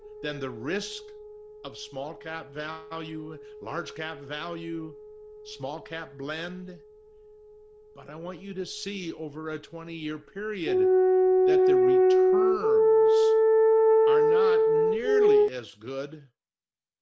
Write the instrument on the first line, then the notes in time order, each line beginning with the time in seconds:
horn
0.00 G#4
10.66 F#4
12.60 A4
15.03 G#4